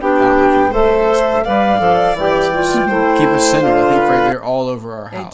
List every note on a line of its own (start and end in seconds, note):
0.00 0.73 B3
0.00 0.70 D4
0.00 0.71 G4
0.00 0.73 G5
0.70 1.45 A3
0.70 1.42 A4
0.70 1.43 C5
0.70 1.43 E5
1.43 1.80 G3
1.43 1.79 B4
1.43 2.87 D5
1.43 2.15 F5
1.79 2.14 F3
1.79 2.15 A4
2.14 2.86 E3
2.14 2.53 G4
2.14 3.61 G5
2.53 2.89 F4
2.87 3.61 A3
2.87 3.61 E4
2.87 3.95 C5
3.61 4.32 D3
3.61 4.32 F4
3.61 4.32 F5
3.95 4.31 B4